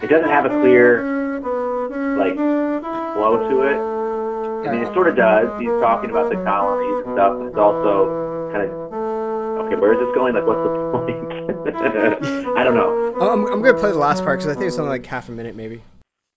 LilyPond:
\new Staff \with { instrumentName = "bassoon" } { \time 4/4 \tempo 4 = 128 fis'8 e'8 d'4 cis'4 b4 | cis'4 d'4 e'4 a4~ | a2 gis4 fis8 gis8 | ais8 gis8 ais8 fis8 b4 b,4 |
e2. a4~ | a4 b4 e2~ | e4 e'8 dis'8 cis'8 b8 ais4 | b4 e4 fis4 b,4 | }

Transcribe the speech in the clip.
it doesn't have a clear like flow to it. I mean, it sort of does. He's talking about the colonies and stuff. But it's also kind of okay. Where is this going? Like, what's the point? I don't know. I'm I'm I'm gonna play the last part because I think it's only like half a minute, maybe.